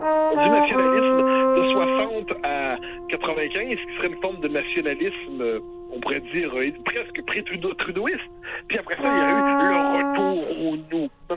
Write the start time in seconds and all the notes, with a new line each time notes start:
0.00 D#4
0.34 D4
0.71 C4
2.08 F4
8.98 C#4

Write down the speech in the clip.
du nationalisme de 60 à 95, qui serait une forme de nationalisme, on pourrait dire, presque pré-trudeauiste. Puis après ça, il y a eu le retour au nous.